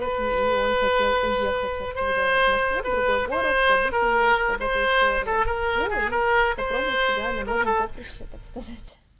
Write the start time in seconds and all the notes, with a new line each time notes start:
0.00 B4
1.95 C5
2.84 B4
3.31 C5
3.91 A#4
4.59 C5
5.25 A4
5.45 A#4
5.90 G#4
6.10 A#4
6.57 C5
7.46 A#4
7.64 A4